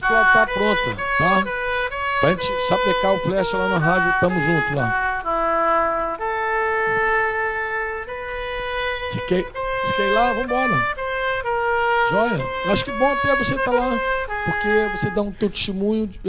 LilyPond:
\new Staff \with { instrumentName = "oboe" } { \time 4/4 \tempo 4 = 126 fis'4 b'4 cis''4 b'4 | cis''4 b'2 ais'4 | fis'4 gis'4 fis'4 e'4~ | e'4 a'2.~ |
a'4 b'2. | c''2 d''4 c''4 | ais'2 c''4 cis''4~ | cis''8 c''16 ais'16 c''4 gis'2 | }